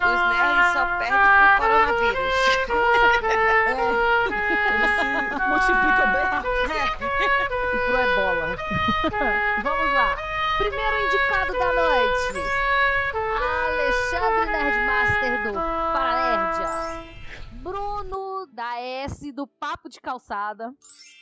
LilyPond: \new Staff \with { instrumentName = "oboe" } { \time 4/4 \tempo 4 = 112 f'2 g'4 a'8 ais'8 | c''4 ais'4 a'4 ais'4 | gis'2 fis'2 | b'8 dis''8 cis''4 b'2 |
dis''4 gis'4 cis''4 dis''4 | cis''4. b'4. cis''4~ | cis''8 a'8 b'4. a'8 gis'4~ | gis'4 e'2. | }